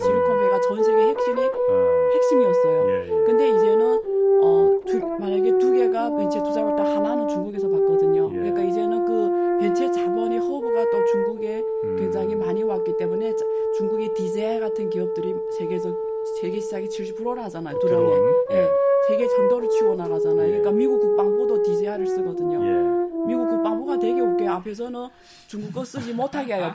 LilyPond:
\new Staff \with { instrumentName = "horn" } { \time 4/4 \tempo 4 = 78 b'4 a'8 b'16 c''16 b'2 | a'4~ a'16 g'4 fis'16 e'16 fis'4 d'16~ | d'4.~ d'16 g'4 f'4~ f'16~ | f'4.~ f'16 ais'4 a'4~ a'16~ |
a'1~ | a'2. b'4 | cis''4 b'8 a'8 gis'2~ | gis'8 fis'8 f'4 e'4 f'4 | }